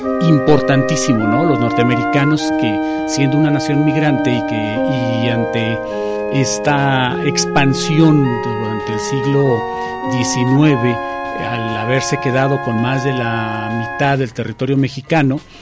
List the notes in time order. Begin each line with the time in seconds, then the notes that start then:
0.00 C4 G4 C5 D#5
1.18 D4 F4 A#4 F5
2.35 D#4 G5
4.11 D4
4.72 C4 C5
5.34 A#3
5.88 G#3 G#5
7.06 F3 G#4 C#5
8.23 F#3 A#5
8.86 G#3
9.41 A#3 F#4
10.02 C4
10.60 C#4 F4 G#5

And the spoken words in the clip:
importantísimo, ¿no? Los norteamericanos que siendo una nación migrante y que y ante esta expansión durante el siglo XIX, al haberse quedado con más de la mitad del territorio mexicano,